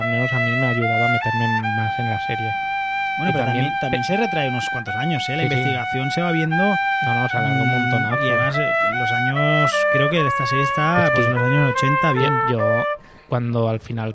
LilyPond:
\new Staff \with { instrumentName = "trumpet" } { \time 4/4 \tempo 4 = 148 e''2 f''4 a''4 | g''1~ | g''1 | fis''1 |
g''2 fis''2 | d''4 e''4 fis''4 e''4 | d''4 cis''2 d''4 | b'4 c''4 a'4 d''4 | }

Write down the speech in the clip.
al menos a mí me ha ayudado a meterme más en la serie. Bueno, Y pero también, también- también se retrae unos cuantos años, ¿eh? La Sí, sí. investigación se va viendo... No, no, se alarga un mm, montonazo. Y además, eh, en los años... Creo que esta serie está Es pues, que- en los años 80, bien. Yo, cuando al final